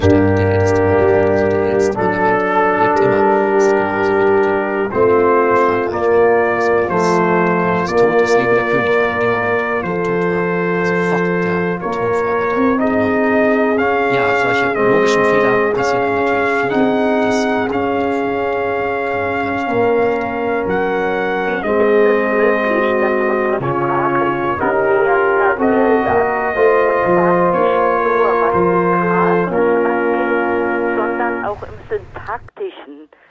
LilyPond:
<<
  \new Staff \with { instrumentName = "trumpet" } { \time 4/4 \tempo 4 = 61 g'2 a'4 ais'4~ | ais'4 c''4 d''4 c''4 | d''2 c''2 | cis''4 dis''4 f''4 dis''4 |
f''4 fis''4 f''2~ | f''4 fis''4 dis''2 | cis''4 ais'4 dis''2 | cis''4 c''4 ais'2 | }
  \new Staff \with { instrumentName = "horn" } { \time 4/4 d'2 a'4. g'8~ | g'4 f'2.~ | f'4 ais'4 a'2 | ais'4 gis'2.~ |
gis'1 | ais'2 gis'4 fis'4 | f'4 g'4 a'8 ais'8 c''4~ | c''8 ais'4 a'8 f'2 | }
  \new Staff \with { instrumentName = "trombone" } { \time 4/4 ais2 d'2~ | d'4 c'4 ais4 a4 | ais4 f'2.~ | f'4 dis'4 cis'4 c'4 |
cis'4 dis'4 cis'2~ | cis'2 c'2 | cis'4 dis'8 f'8 fis'4 f'4~ | f'2 cis'2 | }
  \new Staff \with { instrumentName = "tuba" } { \time 4/4 g,4 g4 fis4 g4~ | g4 a4 ais4 f4 | ais2 f2 | ais8. c'4~ c'16 cis'4 gis4 |
cis'4 c'4 cis'2 | ais4 fis4 gis2 | cis4 cis'4 c'8 ais8 a8 f8 | ais4 f4 ais2 | }
>>